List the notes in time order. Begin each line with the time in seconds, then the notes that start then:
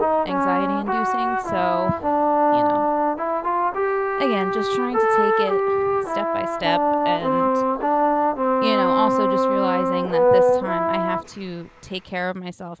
0.00 D#4
0.27 C#4
0.87 F#4
1.44 E4
2.01 D4
3.17 E4
3.44 F4
3.74 G4
4.93 A4
5.49 G4
6.06 E4
6.62 D4
7.21 C4
7.81 D4
8.35 C4
10.09 B3
10.65 E4